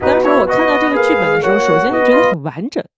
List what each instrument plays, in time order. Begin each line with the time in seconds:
0.00 tuba B3, trombone D#4, horn F#4, trumpet B4
0.22 trombone E4, trumpet C#5
0.47 trombone F#4, horn B4, trumpet D#5
0.92 tuba A#3, trombone G#4, trumpet F5
1.18 tuba G#3
1.41 tuba A#3, trombone F#4, horn C#5, trumpet F#5
1.90 tuba B3, horn B4, trumpet D#5
2.12 trombone F4